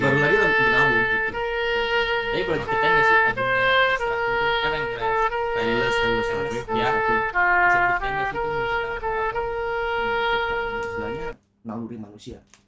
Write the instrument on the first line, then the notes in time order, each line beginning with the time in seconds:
oboe
0.00 A4
1.32 A#4
2.67 A4
3.36 C5
3.99 A#4
5.00 A4
5.30 A#4
6.67 A4
7.33 F4
8.00 G4
8.33 A#4
9.01 A4
9.33 A#4